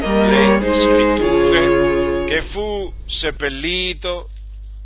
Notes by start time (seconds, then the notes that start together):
0.00 G3 A#3 A#4 D#5
0.32 C#5
0.58 G#3 D#4 G#4 C5
1.19 C#3 F4 C#5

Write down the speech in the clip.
le scritture, che fu seppellito